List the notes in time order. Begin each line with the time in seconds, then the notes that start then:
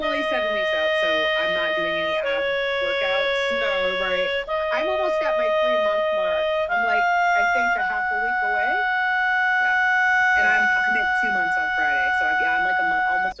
0.01 D#5
2.23 C#5
4.46 D#5
6.68 F5
7.77 F#5